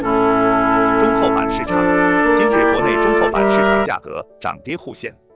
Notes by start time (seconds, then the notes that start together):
0.00 A2 C#4 E4 A4
1.65 F3 D4 A4 D5
2.22 A#3
2.49 E4 G4
2.77 A3 F4 A4
3.31 G3 G4 A#4 E5